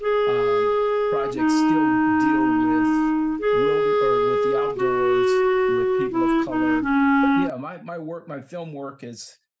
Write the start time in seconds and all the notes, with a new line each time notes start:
0.00 G#4
1.35 D#4
3.39 G#4
4.76 F#4
6.11 E4
6.48 D#4
6.81 C#4